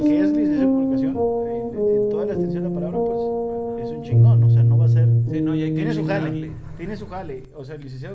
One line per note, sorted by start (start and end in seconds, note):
0.00 0.55 D4
0.55 1.14 C4
1.14 1.73 A#3
1.74 2.33 G#3
2.34 2.92 F3
2.92 4.10 A#3
4.11 5.26 A#2
5.26 6.44 D#3